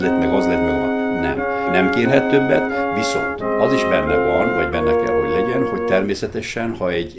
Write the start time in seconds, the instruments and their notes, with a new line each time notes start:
0.00 tuba C4, trombone D#4, horn G#4, trumpet F#5
1.33 tuba C#4, trombone C#4, trumpet F5
2.02 tuba C4, trombone D#4, trumpet F#5
2.69 tuba C#4, trombone C#4, trumpet F5
3.38 tuba G#3, trombone C4, trumpet D#5
3.71 horn F#4
4.04 tuba A3, horn F4, trumpet F5
4.71 tuba A#3, trombone A#3, trumpet C#5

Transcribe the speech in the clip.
lett, meg az lett, meg a... Nem. Nem kérhet többet, viszont az is benne van, vagy benne kell, hogy legyen, hogy természetesen, ha egy,